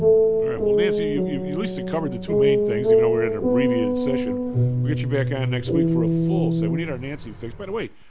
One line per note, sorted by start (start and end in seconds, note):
0.00 0.57 A3
0.59 1.15 G#3
1.15 2.27 F#3
2.27 2.84 G#3
2.84 3.40 A3
3.42 4.54 B3
4.54 5.67 B2
5.70 6.83 E3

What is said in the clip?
All right. Well, Nancy, you, you, you at least covered the two main things, even though we're in an abbreviated session. We'll get you back on next week for a full set. We need our Nancy fix. By the way,